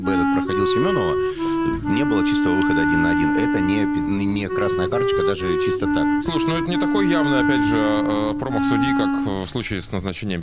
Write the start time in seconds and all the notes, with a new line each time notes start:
0.00 C#4
0.44 F#4
1.34 E4
1.82 D4
4.45 F#4
4.89 G4
5.35 F#4
5.78 D4
6.22 E4
6.68 D4
8.45 C#4